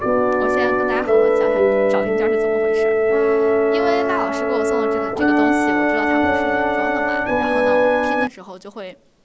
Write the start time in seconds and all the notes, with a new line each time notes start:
0.00 B3 D4 F#4 D5
1.06 A3 B4 E5
1.55 G3
2.05 A3 A4
3.08 C#4
5.18 D4 F#5
6.22 C#4
7.26 B3 B4 G#5